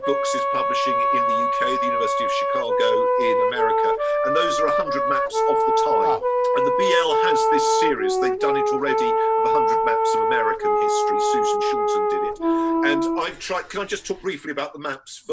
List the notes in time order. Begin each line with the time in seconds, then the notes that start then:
0.00 C#5
2.66 B4
3.53 A4
3.96 D5
4.84 C#5
5.30 A4
6.20 B4
7.05 A4
7.94 F#4
8.36 G#4
8.84 A4
10.58 G#4
12.36 E4